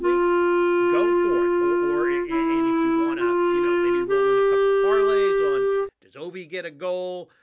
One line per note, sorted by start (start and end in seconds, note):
0.00 2.27 F4
2.27 3.17 E4
3.17 4.06 F4
4.06 5.88 G4